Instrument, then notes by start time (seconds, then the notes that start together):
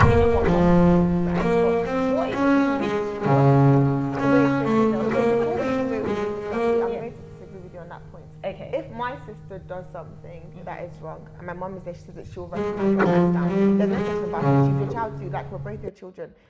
double bass
0.00 A#3
0.46 F3
1.41 A#3
1.85 C4
2.33 C#4
2.79 G#3
3.25 C#3
4.19 C#4
4.64 A3
5.12 A#3
5.57 C4
6.06 G#3
6.51 A#3
6.98 D#3
12.55 G#3
12.77 G3
13.04 F3
13.48 G3
13.96 G#3
14.41 C#3